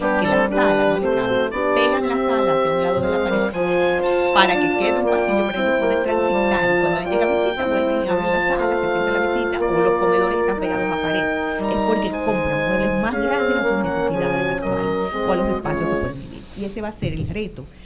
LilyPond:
<<
  \new Staff \with { instrumentName = "oboe" } { \time 4/4 \tempo 4 = 119 g'8 a'8 b'4 c''4 d''4 | e''2 f''4 gis''4 | a''2 g''2 | a''2 g''2 |
a''4 f''2 d''4~ | d''4 g''2 ais''4 | gis''2 f''4. fis''8 | gis''4 dis''2 cis''4 | }
  \new Staff \with { instrumentName = "horn" } { \time 4/4 d'4 g'4. fis'8 g'4~ | g'2 gis'8 ais'8 c''4~ | c''4 d''2 c''4~ | c''4. d''16 e''16 d''4 c''4~ |
c''2. ais'4~ | ais'1 | c''2 gis'4 ais'4 | gis'8 fis'8 ais'4 gis'8 fis'8 f'4 | }
  \new Staff \with { instrumentName = "horn" } { \time 4/4 b8 c'8 d'4 c'4 d'4 | c'2. f'4~ | f'2. e'4 | f'2. e'4 |
f'1~ | f'4 dis'2.~ | dis'2 cis'2~ | cis'2 c'4 gis4 | }
  \new Staff \with { instrumentName = "bassoon" } { \time 4/4 g2 a4 b4 | c'2 gis8 g8 f4 | f'8 e'8 d'8 c'8 ais8 g8 c'8 ais8 | a8 g8 f4 ais4 c'4 |
f4 a2 ais4~ | ais4 dis'2 g4 | gis2 cis'8 c'8 ais4 | f4 fis4 gis4 cis4 | }
>>